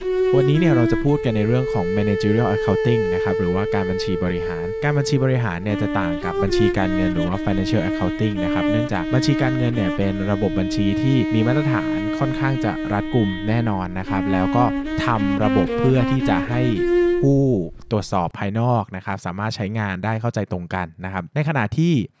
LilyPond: \new Staff \with { instrumentName = "viola" } { \time 4/4 \tempo 4 = 111 fis'4 e'4 a'2~ | a'1~ | a'2~ a'8 d'4 g'8 | f'8 dis'8. d'16 dis'2 d'8~ |
d'8 dis'4. d'8 dis'4.~ | dis'1~ | dis'2 cis'4. dis'8 | cis'8 c'8 ais8 c'8 cis'8 dis'8 f'4 | }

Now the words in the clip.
วันนี้เนี่ยเราจะพูดกันในเรื่องของ managerial accounting นะครับหรือว่าการบัญชีบริหาร การบัญชีบริหารเนี่ยจะต่างกับบัญชีการเงินหรือว่า financial accounting นะครับเนื่องจากบัญชีการเงินเนี่ยเป็นระบบบัญชีที่มีมาตรฐานค่อนข้างจะรัดกุมแน่นอนนะครับแล้วก็ ทำระบบเพื่อที่จะให้ผู้ตรวจสอบภายนอกนะครับสามารถใช้งานได้เข้าใจตรงกันนะครับในขณะที่